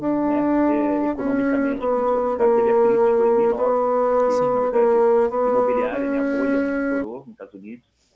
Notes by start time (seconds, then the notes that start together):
0.00 D4
1.16 C#4
1.79 B3
2.37 A#3
3.56 B3
4.72 A#3
5.29 B3
5.91 C#4